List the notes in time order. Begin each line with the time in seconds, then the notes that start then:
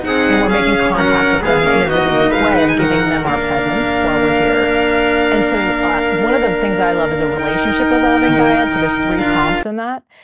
0.00 C4 D#4 F#5
0.07 G#4
0.48 C#4 F5
0.94 F#3 A#4 F#5
1.41 G#3 B3 G#4 F5
1.63 A#3 C#4
1.85 B3 D#4 F#4 D#5
2.09 A#3
2.29 B4 F5
2.35 G#3
2.58 F#5
2.68 G#5
2.78 D#3 A#4 F#5
3.26 A#3 D4 F5
7.36 D#4 G5
8.28 D#3
8.74 D#4
9.16 D4 F4 F5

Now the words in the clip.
and we're making contact with them in a really deep way of giving them our presence while we're here. And so, uh, one of the things I love is a relationship evolving dyad. So there's three prompts in that.